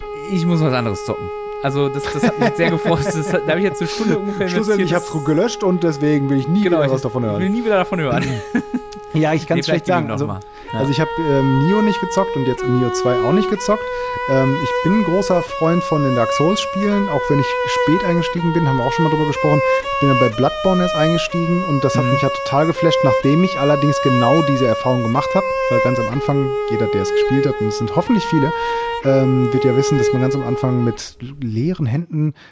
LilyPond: \new Staff \with { instrumentName = "violin" } { \time 4/4 \tempo 4 = 62 gis'1~ | gis'1~ | gis'2. ais'4~ | ais'4 fis'4 b'2 |
cis''4. b'4. ais'4 | c''8 cis''8 dis''4 cis''4. c''8 | cis''2 c''4 gis'4~ | gis'4 ais'4 gis'2 | }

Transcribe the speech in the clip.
Ich muss was anderes zocken. Also das, das hat mich sehr gefreut. Das, da habe ich jetzt eine Stunde ungefähr Schlussendlich, ich habe es gelöscht und deswegen will ich nie genau, wieder was davon hören. Ich will nie wieder davon hören. ja, ich kann es nee, schlecht sagen. Also, ja. Also ich habe ähm, Nio nicht gezockt und jetzt Nio 2 auch nicht gezockt. Ähm, ich bin ein großer Freund von den Dark Souls Spielen, auch wenn ich spät eingestiegen bin, haben wir auch schon mal drüber gesprochen. Ich bin ja bei Bloodborne erst eingestiegen und das hat mhm. mich ja total geflasht, nachdem ich allerdings genau diese Erfahrung gemacht habe, weil ganz am Anfang, jeder, der es gespielt hat, und es sind hoffentlich viele, ähm, wird ja wissen, dass man ganz am Anfang mit leeren Händen